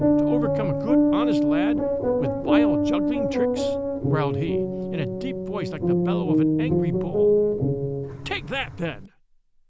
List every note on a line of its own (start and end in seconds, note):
0.00 0.42 D4
0.42 0.86 C#4
0.86 1.76 D4
1.78 2.00 C#4
2.02 2.22 B3
2.22 2.44 C#4
2.47 3.12 D4
3.12 3.33 C#4
3.33 3.56 B3
3.56 4.01 C#4
4.03 4.47 C#3
4.47 5.81 F#3
5.81 6.24 F3
6.24 6.69 D#3
6.69 6.92 F3
6.92 7.12 F#3
7.12 7.57 G#3
7.61 8.06 C#3